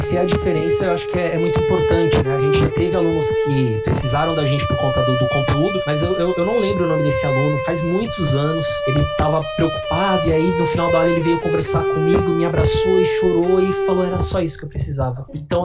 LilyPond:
\new Staff \with { instrumentName = "violin" } { \time 4/4 \tempo 4 = 134 gis'2. a'4~ | a'4 g'4 a'2~ | a'4 d''2.~ | d''2 c''2~ |
c''2 d''2~ | d''4 dis''4 d''4 ais'4 | c''4 ais'8 gis'8 g'2 | a'2 g'2 | }